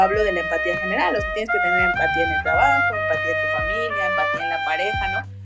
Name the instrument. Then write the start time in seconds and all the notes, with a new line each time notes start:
trumpet
0.00 D#5
1.47 F5
1.95 G5
2.44 F5
2.92 D#5
3.89 D5
4.38 G5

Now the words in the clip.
hablo de la empatía general, o sea, tienes que tener empatía en el trabajo, empatía en tu familia, empatía en la pareja, ¿no?